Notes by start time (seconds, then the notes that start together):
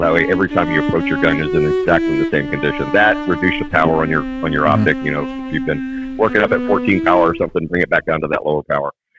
0.00 C#4
0.50 D4
0.96 C#4
1.39 F#4
1.88 E4
2.31 D4
3.71 C4
6.28 B3
6.36 A3
6.47 B3
6.92 E4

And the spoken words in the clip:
That way, every time you approach your gun is in exactly the same condition. That reduce the power on your on your mm-hmm. optic. You know, if you've been working up at 14 power or something, bring it back down to that lower power.